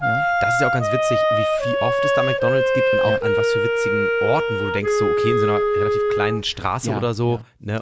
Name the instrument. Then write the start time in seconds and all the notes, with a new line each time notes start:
clarinet
0.00 F5
0.79 D#5
1.59 C#5
2.39 C5
3.20 A#4
4.81 G#4